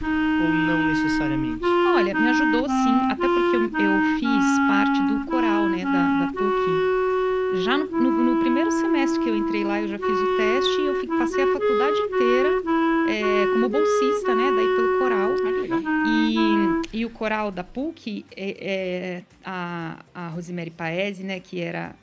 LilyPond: \new Staff \with { instrumentName = "clarinet" } { \time 4/4 \tempo 4 = 114 dis'2. f'4 | dis'4 c'4 f'4 dis'4 | cis'2 e'4 cis'4 | fis'2. e'4~ |
e'2. fis'4~ | fis'4 e'8 fis'8 gis'4 fis'4 | e'4 fis'4 gis'4 fis'4~ | fis'4.~ fis'16 e'16 dis'4 e'4 | }